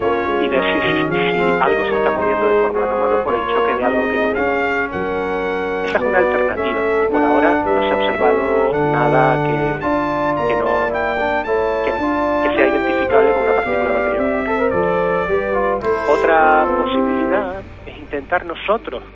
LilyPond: <<
  \new Staff \with { instrumentName = "trumpet" } { \time 4/4 \tempo 4 = 110 cis''4 dis''4 f''4 dis''8 cis''8 | c''4 gis'4 cis''4 dis''4 | f''4 fis''2 d''4 | e''4 fis''4 e''2 |
fis''2 a''4 ais''8 a''8 | g''4 a''2 g''4 | f''2 e''4 d''4~ | d''4 c''4 a'4 g'4 | }
  \new Staff \with { instrumentName = "horn" } { \time 4/4 f'4 ais'8 fis'8 gis'4 ais'4 | gis'4 c''4 ais'4 gis'4~ | gis'4 ais'2 fis'4 | a'2 b'4 a'4~ |
a'2 d''2~ | d''4 cis''4 d''4. c''8~ | c''4 d''4. c''4. | b'4 a'8 g'8 f'4 e'4 | }
  \new Staff \with { instrumentName = "trombone" } { \time 4/4 cis'2~ cis'8 c'8 ais8 dis'8~ | dis'4 fis'4 f'4 dis'4 | cis'2. b4 | cis'4 d'2 cis'4 |
d'2 f'2 | e'8 d'8 e'4 f'4 g'4 | a'4 g'4. a'16 ais'16 a'4 | g'8 f'8 e'4 c'2 | }
  \new Staff \with { instrumentName = "tuba" } { \time 4/4 ais8 gis8 fis8 dis8 f4 g4 | gis2 ais4 c'4 | cis'4 fis2 b4 | a4 d'4 g4 a4 |
d2 d'4 ais4~ | ais4 a4 d'4 e'4 | a4 b4 c'4 f4 | g4 a4. b8 c'4 | }
>>